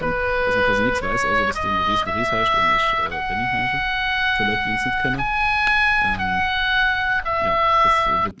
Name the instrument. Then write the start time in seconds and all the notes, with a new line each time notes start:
oboe
0.00 B4
1.01 C#5
1.55 D#5
2.05 E5
3.10 F#5
5.17 G#5
6.18 F#5
7.24 E5